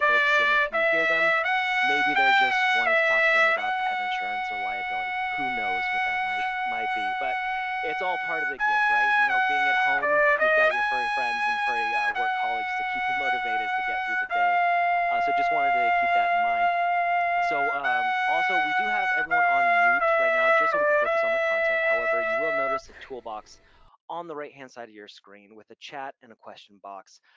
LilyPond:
\new Staff \with { instrumentName = "trumpet" } { \time 4/4 \tempo 4 = 84 d''4 e''4 fis''4 g''8 fis''8 | e''4 fis''2.~ | fis''1 | gis''4 fis''4 d''8 dis''8 gis''4~ |
gis''4 fis''2. | f''1~ | f''4 fis''2 f''4 | e''4 d''8 e''2~ e''8 | }